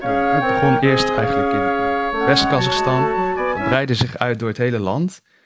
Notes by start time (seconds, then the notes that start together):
0.00 C#4 G#4 C#5 F5
0.40 C4 A#4 G5
0.60 A#3
0.81 C4 G#4 D#5 G#5
1.21 C#4 C#5 F5
2.11 A3 C#4
2.18 F#5
2.36 G#3
2.53 F#3 F#4 A5
2.74 G#3
2.95 A3
3.15 F#3
3.35 B3 D5 G#5
3.55 C#4 E4 E5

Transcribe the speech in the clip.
Eh, het begon eerst eigenlijk in, in West-Kazachstan. Dat breidde zich uit door het hele land.